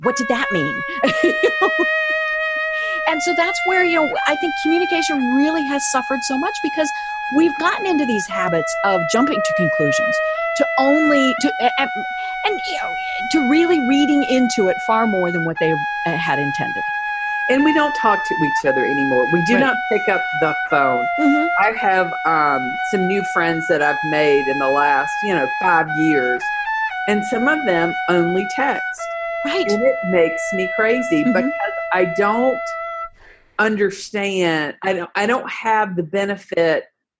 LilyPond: \new Staff \with { instrumentName = "trumpet" } { \time 4/4 \tempo 4 = 58 cis''4 dis''2 f''4 | g''4 gis''2. | e''4 dis''4 e''4 fis''4~ | fis''2. gis''4~ |
gis''4 a''4 gis''4 fis''4 | f''4 fis''2 gis''4~ | gis''4 fis''8 gis''16 a''16 fis''2 | e''1 | }